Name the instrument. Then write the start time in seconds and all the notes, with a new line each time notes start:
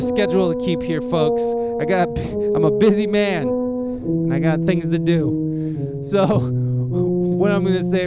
tuba
0.00 B3
1.13 A#3
2.29 G#3
3.41 B3
4.04 E3
5.17 D#3
5.74 C#3
6.34 B2
6.90 F3